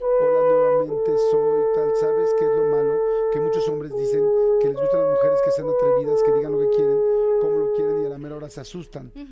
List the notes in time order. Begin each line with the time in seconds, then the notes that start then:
0.00 B4
0.88 A4
3.90 G#4
4.74 C#5
5.61 B4
6.03 A4
6.45 G#4